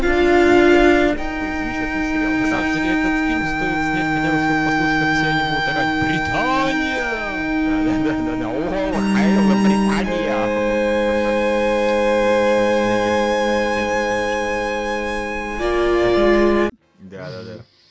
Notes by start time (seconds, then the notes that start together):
0.00 D4 F4 A#4 F5
1.17 D#4 G5
3.41 D#3
6.71 D#4
8.91 G3 A#5
10.03 G#3 C5 G#5
15.58 A#3 F4 D5
16.16 G#3